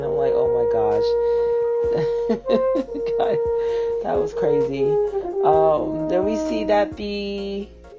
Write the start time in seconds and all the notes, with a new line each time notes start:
0.00 A#4
2.44 C5
2.87 A#4
4.08 G#4
4.32 A#4
4.72 G#4
5.11 G4
5.23 F4
5.32 G4
5.74 D#4